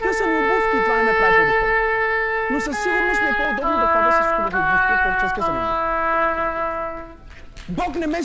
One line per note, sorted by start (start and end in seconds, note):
0.00 2.69 A4
2.71 3.61 G#4
3.61 4.51 E4
4.51 5.38 F#4
5.38 7.17 E4